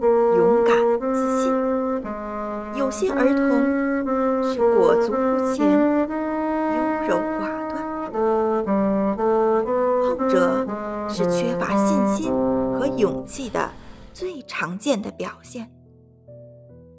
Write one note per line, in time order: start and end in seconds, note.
0.00 0.99 A#3
0.99 2.01 C4
2.03 3.05 G#3
3.06 4.04 C#4
4.04 4.55 C4
4.58 5.08 A#3
5.09 5.57 C4
5.57 6.07 D4
6.08 8.11 D#4
8.12 8.63 A3
8.65 9.16 G3
9.16 9.64 A3
9.64 10.15 B3
10.17 10.66 C4
10.66 11.16 G#3
11.16 11.67 F3
11.67 12.18 G3
12.21 13.23 C3